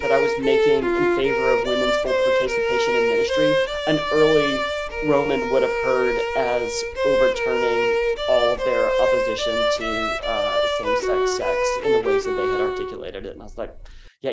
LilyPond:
\new Staff \with { instrumentName = "violin" } { \time 4/4 \tempo 4 = 147 ais'4 a'4 f'4 ais'4 | d''4 c''4 ais'2 | c''4 d''2. | ais'1~ |
ais'4 c''4 ais'2 | d''4 c''2 d''4 | e''4 d''4. b'8 fis'4 | b'4 a'8 g'8 fis'2 | }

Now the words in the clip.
that I was making in favor of women's full participation in ministry, an early Roman would have heard as overturning all of their opposition to uh, same-sex sex in the ways that they had articulated it. And I was like, yeah,